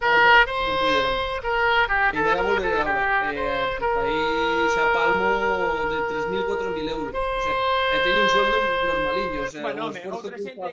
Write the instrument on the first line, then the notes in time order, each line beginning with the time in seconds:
oboe
0.01 A#4
0.46 C5
1.43 A#4
1.88 G4
2.15 A4
2.36 A#4
2.63 A4
2.84 G4
3.35 C5
3.80 A#4
7.13 C5